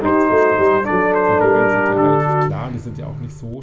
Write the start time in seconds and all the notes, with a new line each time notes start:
0.00 D#4 G4 C5
0.28 A3 F#4
0.58 G3 G4
0.82 D4 A4 D5
0.90 F#3
1.14 C5
1.40 G3 A#4
1.69 G4
1.96 D3 A4
2.26 F#4